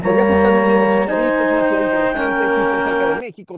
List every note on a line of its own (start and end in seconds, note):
0.00 1.07 G3
0.00 1.07 A#3
0.00 1.09 C#5
0.00 1.08 A#5
1.07 2.13 D#4
1.07 2.14 D#4
1.07 2.15 C5
1.07 1.60 G#5
1.60 3.21 G5
2.13 3.21 A#3
2.13 3.21 C#4
2.13 3.21 A#4